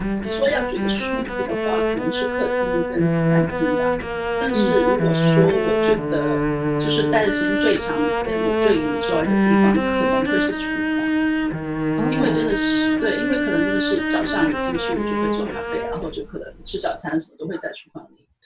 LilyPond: \new Staff \with { instrumentName = "cello" } { \time 4/4 \tempo 4 = 120 g8 a8 b8 g8 c'8 b8 a4 | b2 e4 b4 | ais4 b4 e4 a4 | d2~ d8 d'4 ais8~ |
ais8 a4 ais4 g4 c'8~ | c'8 d'8 dis'2 dis4~ | dis4 dis'4 d'2 | dis'8 d'8 c'8 ais8 gis4 ais4 | }